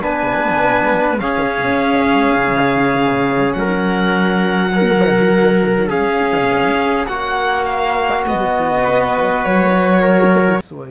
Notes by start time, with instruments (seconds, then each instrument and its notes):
0.00 cello B3, trombone D4, trumpet B4, violin G#5
1.18 trombone C#4, cello C#4, trumpet G#4, violin F5
2.35 cello C#3
3.52 cello F#3, violin F#5
3.59 trumpet A#4
4.72 trombone A#4, trumpet C#5
5.88 cello C#4, trombone G#4, violin F5
7.06 cello A#3, trombone F#4, violin F#5
7.65 violin F5
8.27 cello B3, violin D#5
8.83 trumpet B4
9.44 cello F#3, violin C#5
10.01 trumpet A#4